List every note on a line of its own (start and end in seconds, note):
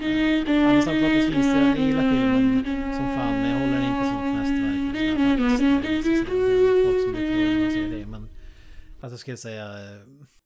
0.00 0.44 D#4
0.47 0.86 D4
0.86 1.30 D#4
1.33 1.76 C#4
1.76 2.64 C4
2.64 4.94 C#4
4.94 5.16 D#4
5.16 5.38 C#4
5.38 5.59 B3
5.59 5.80 C#4
5.83 6.03 D#4
6.03 6.25 E4
6.26 7.13 F#4
7.13 8.01 D#4